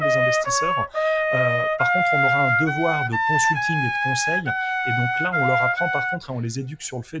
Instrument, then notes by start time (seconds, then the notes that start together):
trumpet
0.00 D#5
0.44 C#5
0.94 D#5
1.78 F5
2.66 F#5
3.12 A5
3.54 G#5
4.45 F#5
5.32 F5
5.76 F#5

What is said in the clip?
des investisseurs. Euh, par contre, on aura un devoir de consulting et de conseil. Et donc là, on leur apprend par contre et on les éduque sur le fait